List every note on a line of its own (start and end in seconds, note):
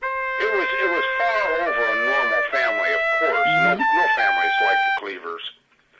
0.02 1.66 C5
1.66 2.49 D5
2.51 3.33 E5
3.33 3.74 F5
3.78 4.18 A5
4.18 4.98 G5